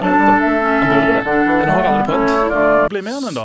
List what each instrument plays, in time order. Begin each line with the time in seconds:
0.00 bassoon F#3, clarinet D4, oboe A4, flute A5
0.18 bassoon G3
0.40 bassoon A3, flute E5
0.60 clarinet C#4
0.83 bassoon A2
1.24 bassoon D3, clarinet D4, flute F#5
1.45 bassoon E3
1.66 bassoon F#3, clarinet A3
1.85 bassoon G3, clarinet B3
2.05 bassoon A3, clarinet C#4, oboe E4, flute C#5
2.41 clarinet E4
2.48 bassoon D3, clarinet A3, oboe F4, flute D5